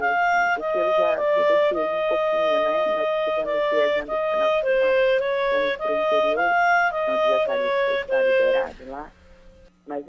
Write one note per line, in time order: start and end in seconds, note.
0.00 0.58 F5
0.59 1.16 D#5
1.16 1.73 D5
1.73 3.44 D#5
3.44 4.02 D5
4.07 4.63 D#5
4.63 5.19 C5
5.19 5.77 C#5
5.78 6.36 D#5
6.36 6.91 F5
6.91 7.46 D#5
7.46 8.04 C#5
8.08 8.65 C5